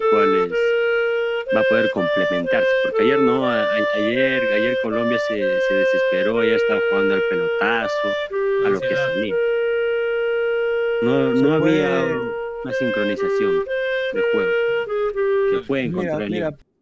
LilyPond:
\new Staff \with { instrumentName = "clarinet" } { \time 4/4 \tempo 4 = 123 a'4 ais'2 c''4 | d''4 c''4 a'4 d''4~ | d''8 c''4. d''4 c''4~ | c''4 ais'2. |
d''4 g'4 c''4 ais'4~ | ais'1~ | ais'2 c''4 g'4 | c''4 ais'4. gis'8 g'4 | }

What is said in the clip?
cuales va a poder complementarse, porque ayer no, a- ayer, ayer Colombia se, se desesperó, ayer estaba jugando al pelotazo, a lo que salía. No, no había puede- una sincronización de juego que Dale. puede Mira, encontrar el mira, Liverpool.